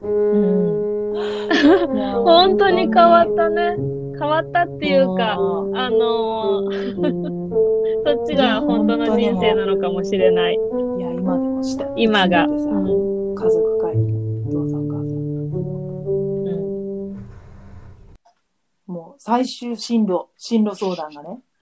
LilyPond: \new Staff \with { instrumentName = "tuba" } { \time 4/4 \tempo 4 = 112 gis2. cis'8 c'8 | ais8 gis8 fis4 gis4 cis4~ | cis4 fis4 g4 a4 | g4 f4 a4 ais8 c'8 |
d'4 ais8 a8 g4 a4 | b4 c'4 cis'4 d'4 | g4 a4 a,4 d4~ | d4 fis4 g2 | }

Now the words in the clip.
うん。本当に変わったね。変わったっていうか、かあのーそっちが本当の人生なのかもしれない。いや今でもした。今が。うん。家族会議のお父さんお母さん妹。うん。もう最終進路進路相談がね